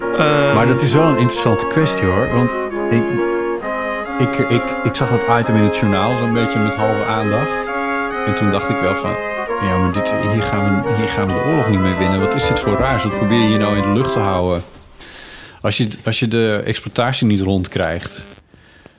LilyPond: <<
  \new Staff \with { instrumentName = "trumpet" } { \time 4/4 \tempo 4 = 133 ais'2 c''4 cis''4 | dis''2 cis''2 | dis''4 f''2 fis''4 | gis''2 f''4 fis''4 |
gis''4 f''4 fis''4 f''4 | dis''4 cis''4 dis''4 f''4 | fis''4 dis''4 e''4 f''4 | e''4 d''2 c''4 | }
  \new Staff \with { instrumentName = "viola" } { \time 4/4 f'1 | ais'4 gis'8 fis'8 f'2 | gis'2. ais'4 | gis'4 c''4 cis''2 |
dis''4 cis''4 dis''4 cis''4 | c''4 ais'4 gis'2 | ais'4 b'2 a'4 | g'8 c''4. b'4 g'4 | }
  \new Staff \with { instrumentName = "trombone" } { \time 4/4 cis'2 c'4 ais8 cis'8~ | cis'4 c'4 gis4 cis'4 | c'4 cis'2. | dis'4 gis'2 ais'4 |
gis'1~ | gis'8. fis'16 f'4 dis'4 cis'4~ | cis'4 fis'4 e'8 d'8 c'8 d'8 | e'8 f'8 g'8 d'8 g'8 f'8 e'4 | }
  \new Staff \with { instrumentName = "bassoon" } { \time 4/4 ais,4 ais4 a4 ais4 | fis4 gis4 cis4 ais4 | gis4 cis'4 c'4 ais4 | c'4 gis4 cis'4 c'8 ais8 |
c'4 cis'4 c'4 cis'4 | gis4 ais4 c'4 cis'4 | ais4 b8 a8 gis4 a8 b8 | c'4 g2 c4 | }
>>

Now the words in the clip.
Ehm, Maar dat is wel een interessante kwestie hoor. Want ik, ik, ik, ik zag het item in het journaal zo'n beetje met halve aandacht. En toen dacht ik wel van... Ja, maar dit, hier, gaan we, hier gaan we de oorlog niet mee winnen. Wat is dit voor raars? Wat probeer je hier nou in de lucht te houden? Als je, als je de exploitatie niet rondkrijgt...